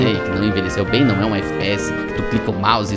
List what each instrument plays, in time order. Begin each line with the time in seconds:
0.00 tuba A3, cello C4, trumpet F4 C5
0.44 cello A#3, tuba A#3, trumpet D5
0.63 cello C4, trumpet D#5
0.82 tuba A#2, cello D4, trumpet A#4 F5
1.03 trumpet G#4
1.22 tuba D#3, cello A#3, trumpet G4 D#5
1.66 tuba G3, cello D#4, trumpet A#4
2.06 tuba G#3, cello G#4, trumpet B4